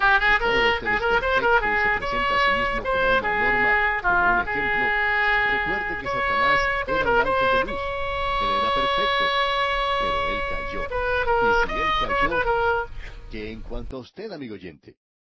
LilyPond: \new Staff \with { instrumentName = "oboe" } { \time 4/4 \tempo 4 = 149 g'8 gis'8 ais'4 gis'8 ais'8 c''8 ais'8 | gis'4 cis''2 c''4 | gis'2 f'4 gis'4~ | gis'2. cis''4~ |
cis''4 c''8 ais'8 c''4 cis''4~ | cis''1~ | cis''2. b'4 | ais'4 dis''4 cis''8 b'8 ais'4 | }